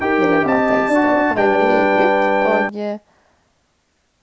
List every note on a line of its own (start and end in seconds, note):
0.00 0.21 D#4
0.00 0.91 G4
0.00 0.45 A#4
0.00 0.45 G5
0.21 0.44 D4
0.44 0.88 C4
0.44 0.88 D#5
0.44 1.36 A5
0.88 1.33 D4
0.88 1.33 D5
0.94 1.36 F#4
1.36 2.69 G3
1.36 2.69 D4
1.36 2.69 B4
1.36 2.69 G5